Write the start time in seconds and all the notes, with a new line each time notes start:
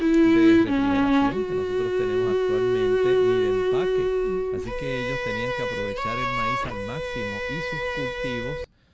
0.00 E4
0.66 C#4
1.31 F#4
4.66 B4
5.97 C#5
6.70 B4